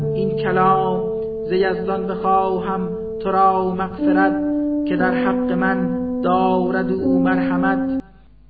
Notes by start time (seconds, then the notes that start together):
0.00 A3
3.98 D4
4.97 B3
7.01 C4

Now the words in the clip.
این کلام. ز یزدان بخواهم تو را مغفرت که در حق من دارد او مرحمت.